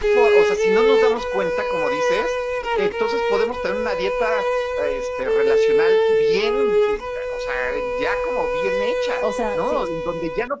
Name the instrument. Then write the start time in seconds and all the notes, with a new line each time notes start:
violin
0.01 G#4
0.57 A4
1.17 B4
2.63 A#4
2.76 G#4
2.91 A#4
3.52 B4
5.24 A4
6.41 G#4
6.99 B4